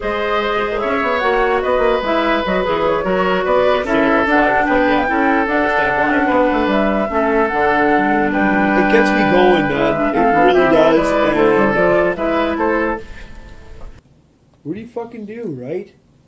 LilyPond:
<<
  \new Staff \with { instrumentName = "flute" } { \time 4/4 \tempo 4 = 148 dis''2 e''4 fis''4 | dis''4 e''4 dis''8 b'8 cis''4~ | cis''8 d''4 e''4 fis''4 g''8~ | g''4. fis''2~ fis''8~ |
fis''8 e''2 fis''4.~ | fis''8 g''2.~ g''8 | e''4 f''4 e''4 d''4 | c''4 d''4 e''4 c''4 | }
  \new Staff \with { instrumentName = "oboe" } { \time 4/4 c''2 cis''2 | b'2.~ b'8 ais'8~ | ais'8 b'4 a'2 b'8~ | b'8 a'2. b'8~ |
b'4. a'2~ a'8~ | a'8 b'2.~ b'8~ | b'4 a'4 g'8 a'8 b'4 | a'2 b'4 a'4 | }
  \new Staff \with { instrumentName = "clarinet" } { \time 4/4 gis'2. fis'4~ | fis'4 e'4 fis'8 gis'4 fis'8~ | fis'4. e'4 d'4.~ | d'8 e'4 d'2~ d'8~ |
d'4. cis'4 d'4.~ | d'1 | e'8 d'8 c'8 d'8 e'2~ | e'4 f'4 e'2 | }
  \new Staff \with { instrumentName = "bassoon" } { \time 4/4 gis2 cis'8 b8 ais4 | b8 ais8 gis4 fis8 e4 fis8~ | fis8 b4 cis'4 d'4 b8~ | b8 cis'4 d'4. cis'8 b8 |
a8 g4 a4 d4.~ | d8 g2.~ g8 | gis4 a8 b8 c'4 gis4 | a8 g8 f4 gis4 a4 | }
>>